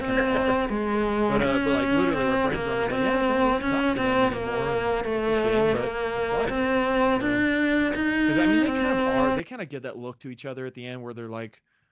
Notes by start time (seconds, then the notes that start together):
0.00 C4
0.69 G#3
1.43 C#4
2.13 C4
2.53 A#3
2.90 C4
3.61 C#4
3.97 C4
4.32 A#3
5.04 A3
5.76 A#3
6.49 C4
7.21 D4
7.94 D#4
8.66 C4